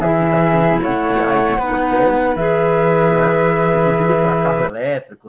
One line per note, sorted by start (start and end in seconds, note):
0.00 0.78 E3
0.00 1.59 E4
0.00 0.78 G#4
0.00 0.78 E5
0.82 1.58 A3
0.82 1.58 C#5
0.82 2.35 F#5
1.58 2.36 B3
1.58 2.38 D#4
1.58 4.70 B4
2.35 4.69 E3
2.35 4.70 G#4
2.35 4.69 E5